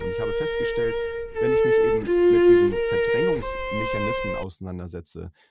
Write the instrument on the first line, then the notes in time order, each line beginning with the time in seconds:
viola
0.00 A#4
1.35 A4
2.06 F4
2.71 A#4
3.41 C5